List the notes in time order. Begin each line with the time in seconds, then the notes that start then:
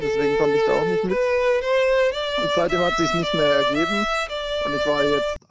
0.00 A4
1.09 B4
1.61 C5
2.11 D5
2.69 E5
3.22 D5
3.74 E5
4.28 D5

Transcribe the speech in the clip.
deswegen konnte ich da auch nicht mit. Und seitdem hat sich nicht mehr ergeben. Und ich war jetzt